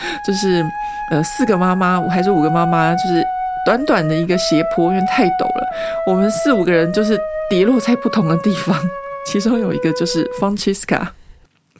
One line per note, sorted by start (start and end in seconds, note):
0.00 1.90 G#5
1.90 3.77 F#5
3.77 4.24 D#5
4.30 4.75 E5
4.75 5.70 F#5
5.70 6.65 E5
6.68 7.60 D#5
7.60 9.50 C#5
9.50 10.45 B4